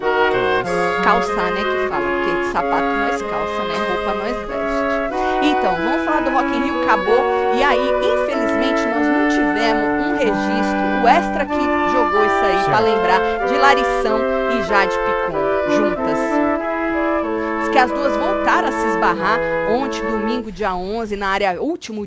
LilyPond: <<
  \new Staff \with { instrumentName = "flute" } { \time 4/4 \tempo 4 = 94 fis''4 f''4 dis''4 cis''4 | f''4 dis''2 e''4 | fis''4 gis''2 fis''4 | d''4 e''4 fis''2 |
g''2 a''4 g''4 | f''2 e''4 c''4 | d''4 e''4. d''8 cis''4 | d''4 cis''4 b'4 cis''4 | }
  \new Staff \with { instrumentName = "oboe" } { \time 4/4 ais'8 c''8 cis''4 c''4 gis'4 | cis''4 c''2 cis''4 | b'2 cis''2 | b'4 a'2. |
b'2 d''2 | c''4 d''4 c''4 a'4 | b'4 a'4 gis'4 a'4 | b'4 a'4 gis'4 a'4 | }
  \new Staff \with { instrumentName = "clarinet" } { \time 4/4 fis'4 gis'4. fis'8 f'4 | gis'1 | fis'4 e'2 fis'4~ | fis'4 e'4 d'2~ |
d'2 f'4 g'4 | a'4 g'2 a'4 | g'8 f'8 e'2.~ | e'1 | }
  \new Staff \with { instrumentName = "bassoon" } { \time 4/4 dis4 f8 fis8 gis4 cis4 | cis'4 gis2 cis'4 | dis'4 e'8 dis'8 cis'8 b8 ais4 | b4 cis'4 d'4 d4 |
g2 d'4 e'4 | a4 b4 c'4 f'4 | e'8 d'8 c'8 d'8 e'4 a4 | gis4 a4 e4 a4 | }
>>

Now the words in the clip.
Que isso? Calçar, né? Que fala que sapato nós calça, né? Roupa nós veste. Então, vamos falar do Rock in Rio, acabou. E aí, infelizmente, nós não tivemos um registro, o Extra que jogou isso aí pra Certo. lembrar, de Larição e Jade Picon, juntas. Diz que as duas voltaram a se esbarrar ontem, domingo, dia 11, na área, último